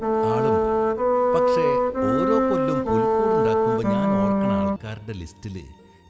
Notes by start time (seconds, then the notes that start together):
0.00 A3
0.96 B3
1.93 C4
2.84 A3
3.82 G3